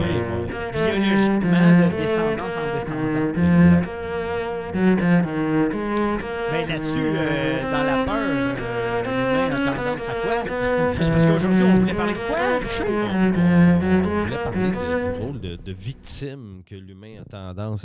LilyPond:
\new Staff \with { instrumentName = "cello" } { \time 4/4 \tempo 4 = 126 ais,4 ais8 a8 g4 f4 | a4 ais4 dis4 f4 | ais2 fis8 f8 dis4 | gis4 ais4 dis2 |
c'4 cis'4 ais4 c'4 | cis'8 b8 ais4 b4 e4 | fis4 gis8 ais8 b8 ais8 gis8 fis8 | f4 fis8 gis8 ais8 fis8 b4 | }